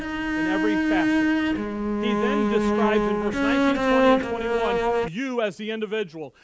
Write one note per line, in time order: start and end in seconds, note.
0.00 1.54 D#4
1.56 3.32 G#3
3.32 3.75 C#4
3.75 4.19 C4
4.22 5.08 A#3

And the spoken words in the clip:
in every facet. He then describes in verse 19, 20, and 21 you as the individual.